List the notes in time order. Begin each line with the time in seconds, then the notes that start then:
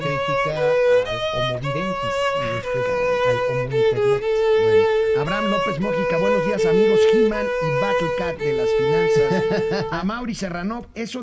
0.00 C#5
0.56 B4
1.05 D#5
1.63 C#5
2.63 B4
3.71 A4
3.95 G#4
4.21 A4
5.25 C#5
5.81 B4
6.56 A4
7.32 B4
8.39 A4